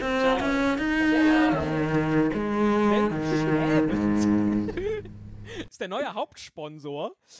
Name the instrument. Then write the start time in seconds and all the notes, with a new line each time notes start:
cello
0.00 C4
0.39 C#4
0.78 D#4
1.52 D#3
2.33 G#3
3.10 D#3
3.90 G#2